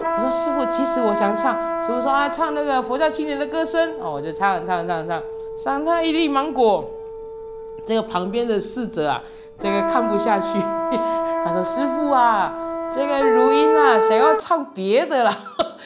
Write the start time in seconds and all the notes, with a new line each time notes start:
0.00 E4
2.38 A4
9.60 E4
13.19 A4